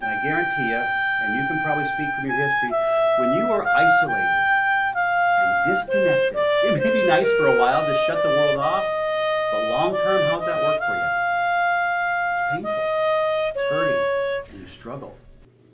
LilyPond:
\new Staff \with { instrumentName = "clarinet" } { \time 4/4 \tempo 4 = 133 g''1~ | g''4 gis''4 e''2 | f''4 g''2 f''4~ | f''4 c''4 d''4 c''4 |
ais'4 dis''4 d''4 dis''4~ | dis''2 d''4 dis''4 | f''1 | dis''2 cis''2 | }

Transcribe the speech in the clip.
And I guarantee you, and you can probably speak from your history, when you are isolated and disconnected, it may be nice for a while to shut the world off, but long term, how's that work for you? It's painful, it's hurting, and you struggle.